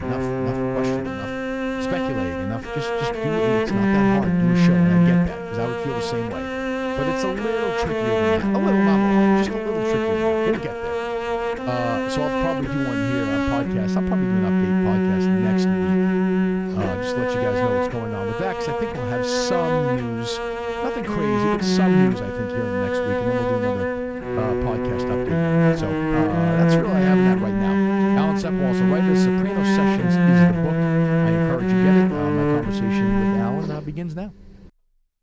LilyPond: \new Staff \with { instrumentName = "cello" } { \time 4/4 \tempo 4 = 57 c4 c'4. ais8 a8 g8 | f4 ais4 c'4 ais8 a8 | g4 a4 ais4 c'4 | cis'4 fis2. |
b4 ais4 b4 ais4 | gis8 fis8 b2 b,4 | e8 dis8 e8 fis8 g4 fis4 | g8 f8 e4 fis8 d8 g4 | }